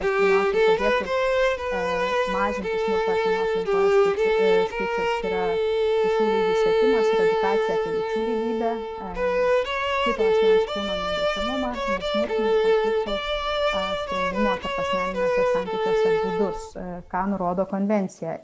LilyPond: \new Staff \with { instrumentName = "violin" } { \time 4/4 \tempo 4 = 115 g'4 a'8 b'8 c''4 b'4~ | b'4 a'2 g'4 | a'4 ais'4 a'2~ | a'1~ |
a'4. b'4 cis''4 a'8~ | a'8 d''2 cis''8 d''8 a'8~ | a'4 d''2 cis''8 b'8 | cis''4 b'4 a'2 | }